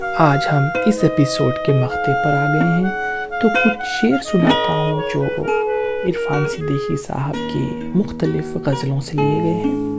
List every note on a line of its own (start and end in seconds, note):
0.00 0.94 F5
0.97 1.88 D#5
1.88 2.81 F5
2.81 3.28 F#5
3.29 3.76 F5
3.77 4.09 F#5
4.09 4.21 F5
4.24 4.94 D#5
4.96 5.19 C#5
5.19 5.41 B4
5.41 5.64 A#4
5.65 6.10 B4
6.10 6.57 A#4
6.57 7.04 G#4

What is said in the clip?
آج ہم اس ایپیسوڈ کے مختے پر آ گئے ہیں۔ تو کچھ شعر سناتا ہوں جو عرفان صدیقی صاحب کی مختلف غزلوں سے لیے گئے ہیں۔